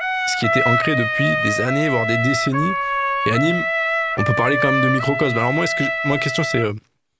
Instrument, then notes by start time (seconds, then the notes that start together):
trumpet
0.00 F#5
0.43 E5
0.82 D#5
1.66 E5
2.52 C#5
3.33 E5
4.17 D5
4.99 E5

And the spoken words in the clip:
ce qui était ancré depuis des années, voire des décennies. Et anime, on peut parler quand même de microcosme. Alors moi, est-ce que, moi, question c'est, euh,